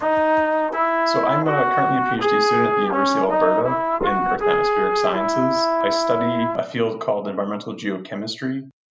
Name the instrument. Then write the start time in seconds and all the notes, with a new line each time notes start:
trombone
0.01 D#4
0.72 E4
1.46 F#4
2.20 G#4
2.91 C#4
3.30 D#4
3.64 E4
4.03 F#4
4.40 G#4
5.13 E4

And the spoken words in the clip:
So I'm uh, currently a PhD student at the University of Alberta in Earth and Atmospheric Sciences. I study a field called environmental geochemistry.